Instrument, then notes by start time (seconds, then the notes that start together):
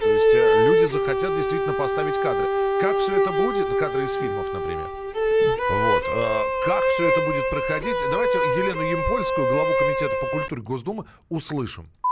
violin
0.00 A4
0.90 G4
5.13 A4
5.58 B4
6.02 C5
7.82 B4
8.74 C5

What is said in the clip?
То есть э, люди захотят действительно поставить кадры. Как все это будет? Кадры из фильмов, например. Вот. Как все это будет проходить? Давайте Елену Емпольскую, главу Комитета по культуре Госдумы, услышим.